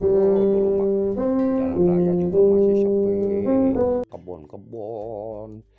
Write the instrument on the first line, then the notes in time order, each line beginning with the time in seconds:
tuba
0.01 G3
1.16 C4
1.75 F3
2.31 G3
3.45 C4
3.75 B3